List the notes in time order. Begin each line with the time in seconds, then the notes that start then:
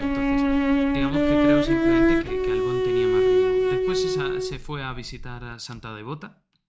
0.00 C#4
1.12 D4
1.66 E4
2.26 F#4